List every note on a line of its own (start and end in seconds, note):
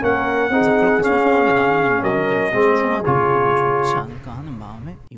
0.00 0.49 A#3
0.00 0.50 C#4
0.00 0.52 A#4
0.00 1.03 F#5
0.49 0.99 C4
0.49 1.00 D#4
0.49 2.02 G#4
1.00 2.52 C#4
1.00 2.02 C#4
1.00 2.03 F5
2.02 2.52 F#3
2.02 2.53 A#4
2.02 3.04 D#5
2.52 3.03 G#3
2.52 3.03 C4
2.52 4.06 G#4
3.04 4.07 C#3
3.04 4.06 F4
3.04 4.05 C#5